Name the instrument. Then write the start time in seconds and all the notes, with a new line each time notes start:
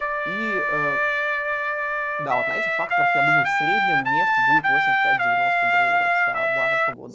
trumpet
0.00 D5
2.29 E5
2.90 F5
3.45 G5
4.04 A5
4.63 G5
5.18 F5
6.34 E5